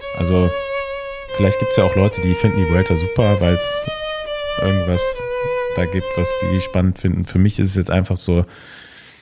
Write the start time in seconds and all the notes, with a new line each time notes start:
0.00 C#5
1.28 C5
2.11 A#4
3.18 C5
3.42 D5
3.84 D#5
4.26 D5
4.93 C5
5.14 B4
5.98 C5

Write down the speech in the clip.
Also vielleicht gibt's ja auch Leute, die finden die Vuelta super, weil es irgendwas da gibt, was die spannend finden. Für mich ist es jetzt einfach so,